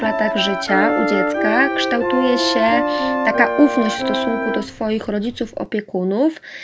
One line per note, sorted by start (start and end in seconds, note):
0.00 0.68 C#4
0.00 0.66 E4
0.00 0.67 E5
0.00 0.34 A5
0.36 0.67 G5
0.67 1.34 D4
0.67 1.33 A4
0.67 1.66 D5
0.67 1.33 F5
1.33 2.00 E4
1.33 2.00 G4
1.33 1.99 G5
1.68 2.66 C5
1.99 3.98 F4
1.99 2.33 F4
1.99 3.31 A5
2.33 2.66 E4
2.66 2.97 D4
2.66 3.98 D5
2.97 3.30 C4
3.32 3.98 A#3
3.32 4.64 G5
3.98 4.64 C4
3.98 4.66 E4
3.98 4.31 C5
4.32 4.65 A#4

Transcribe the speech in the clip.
latach życia u dziecka kształtuje się taka ufność w stosunku do swoich rodziców, opiekunów